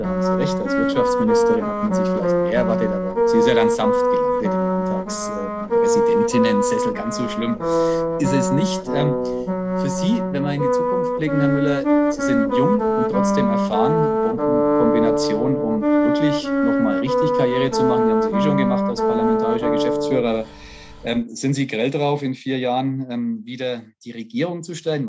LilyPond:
\new Staff \with { instrumentName = "bassoon" } { \time 4/4 \tempo 4 = 95 fis4 cis'8 b8 ais8 gis8 fis8 f8 | fis4 ais4 b4 fis4 | gis4 ais4 b4 gis4 | e4 fis4 b,4 fis4~ |
fis8. b4 cis'4 d'8 cis'8 b16~ | b16 a8 g4 a4 d4~ d16~ | d4 d'4 cis'4 b4 | a4 g4 a4 d4 | }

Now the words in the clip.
Da haben Sie recht, als Wirtschaftsministerin hat man sich vielleicht mehr erwartet, aber sie ist ja dann sanft gelandet im Landtagspräsidentinnen-Sessel. Ganz so schlimm ist es nicht. Ähm, für Sie, wenn wir in die Zukunft blicken, Herr Müller, Sie sind jung und trotzdem erfahren. Bombenkombination, um wirklich nochmal richtig Karriere zu machen. Die haben Sie eh schon gemacht als parlamentarischer Geschäftsführer. Ähm, sind Sie grell drauf, in vier Jahren ähm, wieder die Regierung zu stellen?